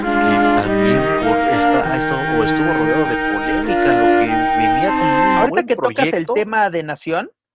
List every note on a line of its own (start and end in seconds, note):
0.00 0.61 G#3
0.00 0.63 D4
0.00 0.63 F4
0.00 0.63 F5
0.63 0.96 G3
0.63 1.50 D#4
0.63 1.24 G4
0.63 1.22 D#5
0.96 1.21 D#3
1.21 1.82 A#3
1.21 4.88 A#4
1.21 1.82 F5
1.50 1.81 D4
1.82 3.04 D#3
1.82 3.64 D#4
1.82 3.65 G5
3.04 3.65 D#4
3.65 4.26 D4
3.65 4.27 F4
3.65 4.26 F5
4.26 4.85 D#4
4.26 5.47 D#4
4.26 4.86 G5
4.85 5.46 C4
4.85 5.47 C5
4.85 5.47 A5